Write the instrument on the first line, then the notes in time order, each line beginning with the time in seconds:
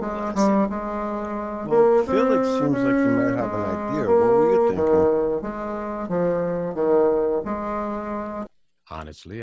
bassoon
0.00 G#3
0.34 G3
0.69 G#3
1.69 A#3
2.06 C4
2.70 C#4
3.40 G#3
4.06 A#3
4.74 D#3
5.41 G#3
6.08 F3
6.74 D#3
7.44 G#3